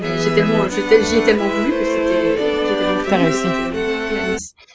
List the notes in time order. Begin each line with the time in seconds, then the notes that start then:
0.00 E3 B3 G#4 E5
0.69 B3 D4 B4 F#5
1.01 A3
1.36 G#3 E4 E5
1.68 A3 C5
2.06 A4
2.37 B3 D4 D5
2.72 G4
3.03 C4 E5
3.71 A3 A4 F#5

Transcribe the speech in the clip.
mais j'ai tellement, j'y ai tellement voulu que c'était, j'ai tellement tenu que c'était inadmissible.